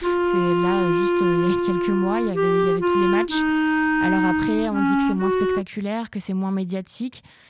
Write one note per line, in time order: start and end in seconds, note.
0.01 2.34 F4
2.34 2.79 G4
2.79 3.26 F4
3.27 4.68 D#4
4.69 5.15 C#4
5.15 5.61 F#4